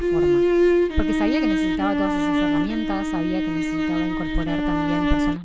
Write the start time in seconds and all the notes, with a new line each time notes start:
0.00 F4
0.90 D#4
1.78 D4
2.69 D#4
4.46 D4